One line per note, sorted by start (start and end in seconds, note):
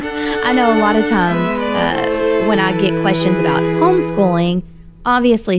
0.00 1.26 D4
0.00 1.27 D4
0.00 1.28 A4
0.00 1.26 F#5
1.26 1.90 G#3
1.26 1.90 B3
1.26 1.93 B4
1.26 1.57 E5
1.59 1.90 D5
1.90 2.53 A3
1.90 4.42 E4
1.90 3.17 A4
1.90 2.53 C5
2.54 4.44 E3
2.54 4.46 B4
3.17 4.43 G#4